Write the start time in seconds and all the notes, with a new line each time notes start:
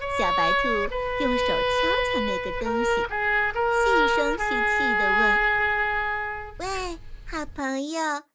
0.00 C#5
0.90 B4
2.63 A#4
3.09 G#4
3.54 A#4
4.37 G#4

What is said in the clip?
小白兔用手敲敲那个东西，细声细气地问：‘喂，好朋友，